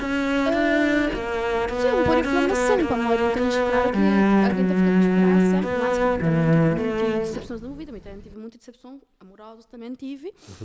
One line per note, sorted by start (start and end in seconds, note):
0.00 0.53 C#4
0.53 1.09 D4
1.13 1.69 A#3
1.69 2.24 B3
2.24 2.50 C#4
2.50 2.78 B3
2.81 3.38 A#3
3.38 3.93 B3
3.93 4.49 G3
4.51 5.62 F#3
5.62 6.19 B3
6.21 6.77 E3
6.77 7.33 A3